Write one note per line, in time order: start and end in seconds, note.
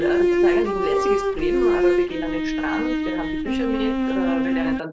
0.00 0.65 F4
0.65 1.34 G4
1.39 2.08 F4
2.09 3.45 D#4
3.45 4.80 C4